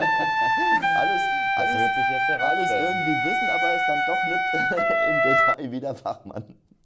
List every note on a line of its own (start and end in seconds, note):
0.00 0.79 A5
0.81 2.38 G5
2.38 4.75 F#5
4.75 5.54 E5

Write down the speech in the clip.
alles, alles, das wird sich jetzt alles irgendwie wissen, aber es dann doch nicht im Detail wie der Fachmann.